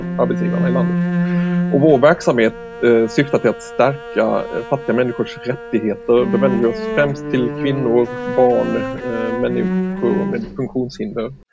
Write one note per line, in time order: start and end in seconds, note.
0.00 1.89 F3
1.91 6.16 A#3
6.18 6.63 G3
6.63 7.10 A3
7.11 8.05 D3
8.05 8.50 B3
8.50 8.97 C4
9.00 9.47 B3
9.48 9.95 F#3
9.95 10.42 G3